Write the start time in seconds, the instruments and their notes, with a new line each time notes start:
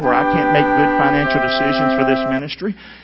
0.00 bassoon B3, clarinet D4, oboe G4, flute G5
1.20 clarinet C4, bassoon C4, flute E5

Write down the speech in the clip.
where I can't make good financial decisions for this ministry,